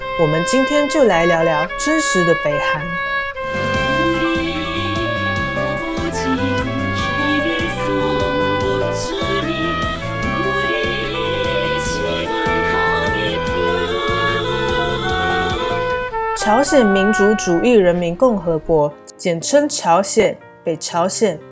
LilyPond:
\new Staff \with { instrumentName = "oboe" } { \time 4/4 \tempo 4 = 108 c''2 cis''8 c''8 cis''4~ | cis''8 c''8 cis''4 c''2 | cis''2. a'8 b'8 | cis''2 b'2~ |
b'8 cis''8 dis''4 cis''2 | b'2 a'2 | b'4 cis''4 b'4 fis'4 | b'4 a'8 g'8 fis'2 | }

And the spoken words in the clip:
我们今天就来聊聊真实的北韩。朝鲜民主主义人民共和国，简称朝鲜、北朝鲜